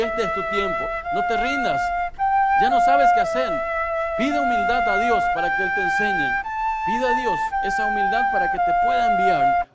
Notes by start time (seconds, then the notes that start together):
0.00 E5
1.03 F5
2.17 G5
2.69 F5
3.23 E5
4.29 F5
5.35 G5
6.43 A5
7.50 G5
8.56 F5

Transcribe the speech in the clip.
este es tu tiempo. No te rindas. Ya no sabes qué hacer. Pide humildad a Dios para que Él te enseñe. Pide a Dios esa humildad para que te pueda enviar